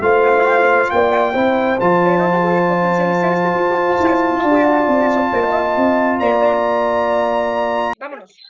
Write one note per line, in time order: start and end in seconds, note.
0.00 0.88 A3
0.00 1.33 F4
0.00 0.91 C5
0.00 0.90 F5
0.90 1.34 A#3
0.90 1.33 D5
0.90 1.78 G5
1.33 1.78 C4
1.33 1.77 E4
1.33 4.41 C5
1.79 3.53 F3
1.79 7.93 F4
1.79 6.19 A5
3.53 3.98 F4
3.99 4.43 E4
4.42 4.87 D4
4.42 5.30 D5
4.87 5.31 C4
5.32 5.76 A#3
5.32 6.19 D#5
5.76 6.20 C4
6.19 7.93 A#3
6.19 7.93 D5
6.19 7.93 A#5